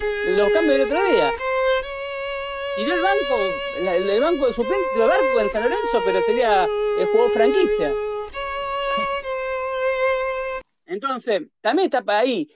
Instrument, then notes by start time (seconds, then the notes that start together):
violin
0.00 G#4
0.90 A#4
1.38 C5
1.82 C#5
4.61 C5
5.56 A#4
6.44 G#4
8.33 C#5
9.22 C5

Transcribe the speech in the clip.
los cambios del otro día. Tiró el banco, el, banco de suplente, el barco en San Lorenzo, pero sería el juego franquicia. Entonces, también está para ahí.